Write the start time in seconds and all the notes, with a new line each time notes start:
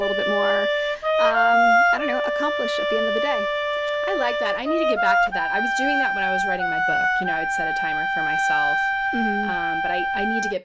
0.00 D5
1.02 D#5
1.32 F5
1.97 D5
4.64 D#5
4.95 F5
5.30 G5
6.58 F#5
7.23 G5